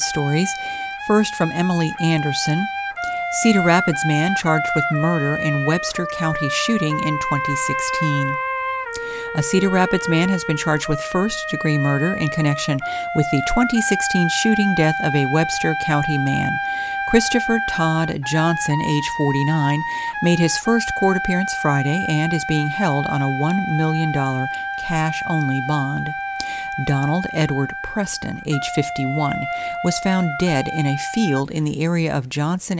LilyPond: \new Staff \with { instrumentName = "trumpet" } { \time 4/4 \tempo 4 = 61 g''4 gis''4 g''4 f''4 | g''8 f''8 dis''4 d''4 c''4~ | c''4 ais'2 dis''4~ | dis''4 f''4 g''2~ |
g''2~ g''8 gis''8 ais''4~ | ais''8 gis''8 g''2.~ | g''1~ | g''4 f''2 g''4 | }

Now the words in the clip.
stories. First, from Emily Anderson, Cedar Rapids man charged with murder in Webster County shooting in 2016. A Cedar Rapids man has been charged with first degree murder in connection with the 2016 shooting death of a Webster County man. Christopher Todd Johnson, age 49, made his first court appearance Friday and is being held on a $1 million cash only bond. Donald Edward Preston, age 51, was found dead in a field in the area of Johnson